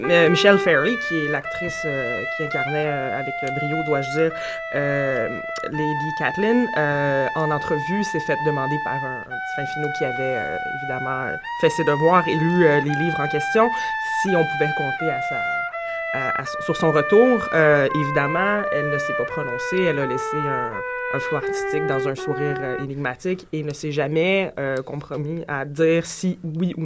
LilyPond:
\new Staff \with { instrumentName = "trumpet" } { \time 4/4 \tempo 4 = 84 g'4 d''4 e''4. f''16 g''16 | f''2 e''2 | a''1~ | a''4 fis''2. |
ais''4 a''4 g''4 a''4 | g''4 f''4 e''4 d''4~ | d''4 c''4 d''4 b'4 | a'4 b'4 g'4 fis'4 | }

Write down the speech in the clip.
euh, Michelle Fairley, qui est l'actrice euh, qui incarnait euh, avec brio, dois-je dire, euh, Lady Kathleen, euh, en entrevue, s'est fait demander par un, un petit fin finot qui avait euh, évidemment fait ses devoirs et lu euh, les livres en question, si on pouvait compter à sa, à- à- sur son retour. Euh, évidemment, elle ne s'est pas prononcée, elle a laissé un, un flou artistique dans un sourire euh, énigmatique et ne s'est jamais euh, compromis à dire si oui ou